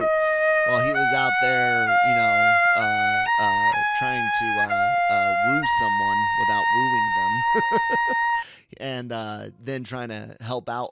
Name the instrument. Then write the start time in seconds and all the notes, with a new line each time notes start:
trumpet
0.00 D#5
0.94 F#5
1.87 F5
2.80 F#5
3.26 A#5
3.72 G#5
4.69 F5
5.62 A#5